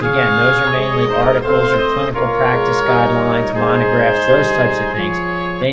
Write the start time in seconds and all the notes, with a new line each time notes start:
0.00 C#3 G#4 C#5 F5
0.71 G#3 D#5
1.08 D#4 C5
1.24 A#4
1.41 A3 C4 C5 F5
1.77 D#5
2.13 A#3 F4 A#4 C#5
2.51 G#3
2.84 G3 D#4
3.54 G#3 G#4 C5
4.25 G3
4.96 F3 F4 C#5